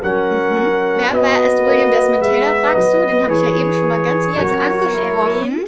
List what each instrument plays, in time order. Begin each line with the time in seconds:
0.00 tuba F#3, trombone C#4, horn A#4, trumpet F#5
1.10 tuba B3, trombone B3, horn F#4, trumpet D#5
1.64 tuba A#3
2.19 tuba G#3, horn B4, trumpet E5
2.74 tuba F#3, trumpet D#5
3.26 tuba E3, trombone G#4, trumpet C#5
4.37 tuba F#3, trombone F#4, horn A#4
4.92 trombone E4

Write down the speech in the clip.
Mhm. Wer war ist William Desmond Taylor, fragst du? Den habe ich ja eben schon mal ganz kurz ja, angesprochen.